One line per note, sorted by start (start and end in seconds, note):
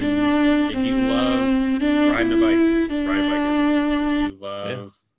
0.00 0.71 D4
0.73 1.80 C4
1.80 2.16 D4
2.18 2.89 E4
2.89 4.30 D4